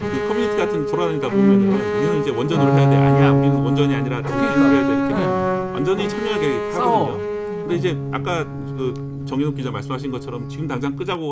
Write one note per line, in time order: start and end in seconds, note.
0.00 1.29 G#3
1.29 1.72 G3
1.72 2.55 G#3
2.55 4.26 C#3
4.29 5.13 C#4
5.13 5.98 F#3
6.01 7.72 G#3
7.73 11.15 C#3